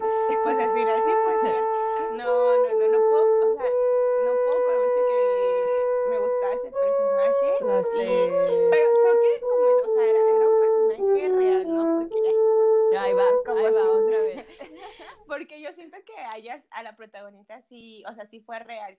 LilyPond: \new Staff \with { instrumentName = "horn" } { \time 4/4 \tempo 4 = 134 a'1~ | a'4 b'4 a'2 | b'1~ | b'2. cis''4~ |
cis''4 b'8 ais'8 b'8 cis''8 ais'4~ | ais'4 b'4 a'2~ | a'8 g'8 fis'4 e'4 a'4~ | a'4 b'4 a'2 | }